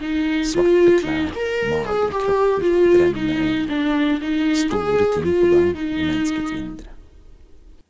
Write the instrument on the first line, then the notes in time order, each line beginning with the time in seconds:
viola
0.00 D#4
0.54 F4
1.02 D#4
1.35 A#4
1.85 G#4
2.12 G4
2.61 F4
3.15 D#4
3.68 D4
4.21 D#4
4.69 G#4
5.23 F4
5.74 D#4